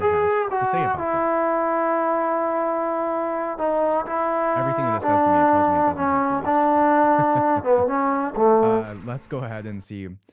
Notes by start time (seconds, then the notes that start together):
0.00 G#4
0.50 F#4
0.98 E4
3.58 D#4
4.06 E4
5.02 D4
5.95 C#4
6.45 D4
7.63 B3
7.87 C#4
8.36 A3